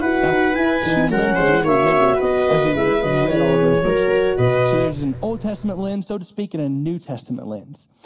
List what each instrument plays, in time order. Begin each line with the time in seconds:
0.00 tuba E4, horn F#4, viola B4, clarinet F#5
0.28 tuba D#4
0.53 tuba E4, horn E4, clarinet G#5
0.83 tuba E3, horn D#4
1.08 tuba F#3, horn C#4, viola A#4, clarinet F#5
1.35 tuba G#3, viola C5
1.64 tuba A#3, horn F#4, viola C#5, clarinet E5
2.15 viola B4, clarinet D#5
2.21 tuba B3
2.46 tuba A#3
2.73 tuba G#3, horn E4, clarinet E5
3.02 tuba F#3, horn F#4, clarinet D#5
3.28 tuba E3, horn G#4, clarinet C#5
3.82 tuba F#3, horn F#4, viola A#4
4.37 tuba B2, viola B4, clarinet D#5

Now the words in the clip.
Now, two lenses we need to remember as we read all of those verses. So there's an Old Testament lens, so to speak, and a New Testament lens.